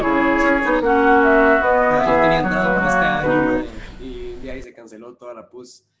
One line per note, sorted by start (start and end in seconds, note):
0.00 0.41 C#3
0.00 0.60 E4
0.00 0.82 G#4
0.00 0.80 C#5
0.41 0.61 C#4
0.61 0.81 B3
0.61 0.81 D#4
0.81 1.60 A#3
0.81 1.61 C#4
0.81 2.04 F#4
0.81 1.22 F#5
1.23 1.63 E5
1.60 2.00 B3
1.60 2.61 B3
1.60 1.99 D#5
1.99 2.42 E3
1.99 2.43 G#4
1.99 2.39 E5
2.41 3.22 F#3
2.41 3.63 F#4
2.41 2.61 C#5
2.62 2.72 A#3
2.62 2.82 B4
2.72 2.82 G#3
2.82 3.22 A#3
2.82 3.20 C#5
3.20 3.63 B2
3.20 3.64 D#4
3.20 3.60 B4